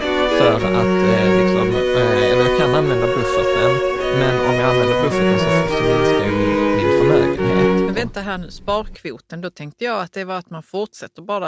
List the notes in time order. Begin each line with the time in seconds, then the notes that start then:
0.00 B3 D4 F#4 D5
0.28 E4 G#4
0.55 F#3 F#4 A#4 C#5
1.71 B3 B4 D#5
2.81 A#3 C#5
2.87 C#5
4.00 B3 D#5
4.24 B4
4.42 A#4
4.54 B2 B4
5.10 F#3 A#4 C#5
5.37 E3
5.68 D#3 G4 D#5
6.23 G#3 D#4 B4
6.79 C#3 F4 G#4
7.36 F#3 C#4 F#4 A#4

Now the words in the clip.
för att, eh, liksom, eh, eller jag kan använda bufferten, men om jag använder bufferten så, så minskar ju min, min förmögenhet. Men vänta här nu, sparkvoten, då tänkte jag att det var att man fortsätter bara